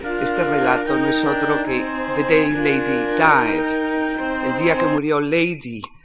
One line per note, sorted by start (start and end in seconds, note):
0.00 0.85 D4
0.00 0.84 F4
0.00 1.67 A#4
0.00 0.85 F5
0.84 2.50 D#4
0.84 1.25 D#4
0.84 1.65 G5
1.25 1.66 D4
1.65 2.50 C4
1.65 2.51 C5
1.65 3.32 G#5
2.51 3.36 D4
2.51 3.34 F4
2.51 4.17 A#4
3.34 4.98 D#4
3.34 4.19 D#4
3.34 4.60 G5
4.17 4.98 C4
4.17 4.98 C5
4.62 4.98 G#5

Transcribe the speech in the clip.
este relato, no es otro que The Day Lady Died, el día que murió Lady,